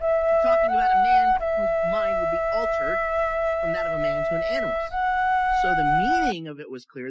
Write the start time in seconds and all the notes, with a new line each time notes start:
0.00 E5
0.68 F#5
1.39 E5
4.90 F#5